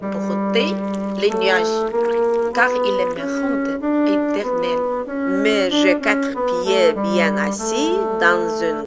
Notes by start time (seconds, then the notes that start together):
0.01 G3
1.28 A3
1.91 A#3
2.52 B3
3.16 C#4
3.80 D4
4.42 B3
5.06 C#4
5.69 D4
5.99 C#4
6.34 B3
6.64 A3
6.94 G3
7.58 A3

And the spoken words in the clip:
porter les nuages, car ils me rendent éternel. Mais j'ai quatre pieds bien assis dans une